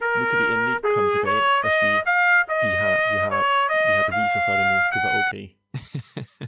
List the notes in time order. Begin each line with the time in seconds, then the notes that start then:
0.00 A#4
0.83 G#4
1.24 C#5
1.62 D#5
2.05 F5
2.48 D#5
3.30 C#5
3.68 D#5
4.11 F5
4.91 F#5